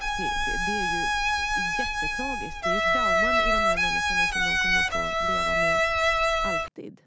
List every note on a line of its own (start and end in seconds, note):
0.00 2.62 G#5
2.62 3.76 E5
3.76 4.31 G#5
4.31 4.90 F#5
4.91 6.65 E5